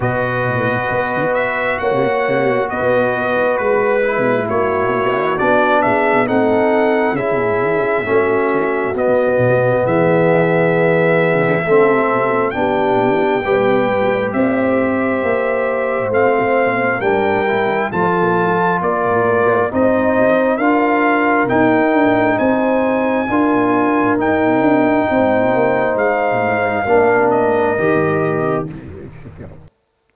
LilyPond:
<<
  \new Staff \with { instrumentName = "trumpet" } { \time 4/4 \tempo 4 = 67 dis''4. e''8 fis''4 dis''4 | b'4 cis''4 d''8 e''8 fis''4 | e''2 dis''4 e''4~ | e''2 g''2 |
e''2 f''4 g''4 | a''4 d''4 dis''4 f''4 | g''4 gis''2 g''4~ | g''4 f''4. dis''4. | }
  \new Staff \with { instrumentName = "horn" } { \time 4/4 b'2 cis''4 b'4~ | b'4 fis'4. gis'8 a'4 | gis'4 fis'2 gis'4~ | gis'4 a'4 g'4 b'4 |
c''2. ais'4 | a'4 ais'4 c''4 ais'4~ | ais'4 c''4 ais'2 | c''2 ais'2 | }
  \new Staff \with { instrumentName = "trombone" } { \time 4/4 fis'1~ | fis'8 e'4. d'4 dis'4 | e'4 cis'4 b2~ | b4 c'4 d'4 g'4~ |
g'2 c'4 d'8 e'8 | f'2 dis'4 f'4 | dis'2 f'4 dis'4~ | dis'2 d'4 g'4 | }
  \new Staff \with { instrumentName = "tuba" } { \time 4/4 b,4 b4 ais4 b4 | gis4 ais4 b4 c'4 | cis'4 a4 b8 b,8 e4~ | e4 a4 b4 g4 |
c'4 ais4 a4 g4 | f4 ais4 c'4 d'4 | dis'8 d'8 c'4 d'4 dis'8 d'8 | c'8 ais8 gis4 ais4 dis4 | }
>>